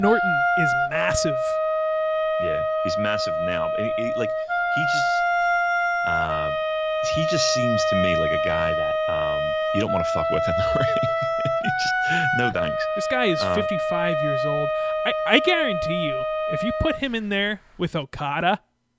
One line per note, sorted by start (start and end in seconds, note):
0.00 0.89 F5
0.89 4.47 D#5
4.48 6.27 F5
6.27 9.85 D#5
9.85 11.62 E5
11.62 12.52 F#5
12.53 17.01 D#5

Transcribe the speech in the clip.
Norton is massive. Yeah, he's massive now. He- he- like he just, uh, he just seems to me like a guy that um, you don't want to fuck with in the ring. just no thanks. This guy is Uh, 55 years old. I, I guarantee you, if you put him in there with Okada,